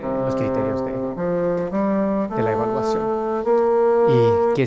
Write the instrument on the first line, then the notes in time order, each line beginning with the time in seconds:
bassoon
0.00 C3
1.15 F3
1.70 G3
2.29 A3
3.44 A#3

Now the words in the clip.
los criterios de, de la evaluación y qué